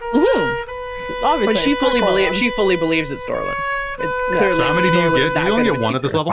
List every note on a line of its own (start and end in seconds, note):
0.00 0.66 A#4
0.67 3.30 B4
3.33 3.97 C#5
3.97 5.92 B4